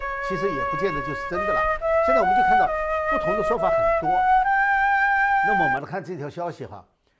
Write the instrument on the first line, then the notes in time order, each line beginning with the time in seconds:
flute
0.00 C#5
1.33 D#5
1.80 E5
2.22 F#5
2.66 D#5
3.57 E5
4.02 F#5
4.44 G5